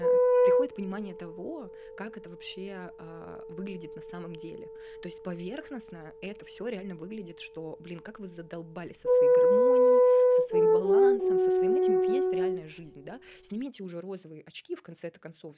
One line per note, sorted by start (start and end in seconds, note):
0.00 0.68 B4
0.68 8.99 A4
9.04 10.49 B4
10.50 10.83 A4
10.83 11.18 G4
11.18 12.63 F#4